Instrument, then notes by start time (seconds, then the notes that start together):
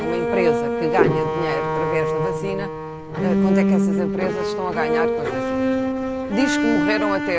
double bass
0.00 A#3
1.06 D#3
3.17 G3
4.25 G#3
4.74 A#3
5.28 C4
6.31 D4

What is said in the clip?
uma empresa que ganha dinheiro através da vacina, quanto é que essas empresas estão a ganhar com as vacinas. Diz que morreram até